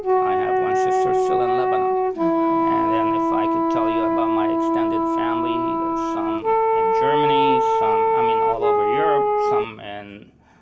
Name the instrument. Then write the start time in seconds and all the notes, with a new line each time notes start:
saxophone
0.00 F#4
2.12 E4
6.41 A4
8.57 G#4